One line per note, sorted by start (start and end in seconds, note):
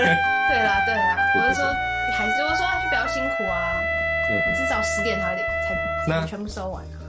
0.00 0.95 G5
0.95 1.14 A5
1.16 1.54 G5
1.54 3.04 F#5
3.04 6.12 E5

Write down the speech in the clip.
”对啦，对啦，我是说。还是我说就比较辛苦啊，嗯，至少十点才得才才全部收完啊。